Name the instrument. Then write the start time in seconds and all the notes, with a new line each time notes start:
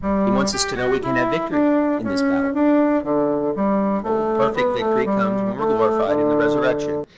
bassoon
0.02 G3
0.52 G4
0.75 F#4
1.02 E4
1.50 D4
2.04 C#4
2.53 D4
3.03 D3
3.55 G3
4.02 A3
4.54 B3
4.79 A3
5.04 G3
5.58 A3
6.05 D3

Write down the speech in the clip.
he wants us to know we can have victory in this battle. Oh, perfect victory comes when we're glorified in the resurrection.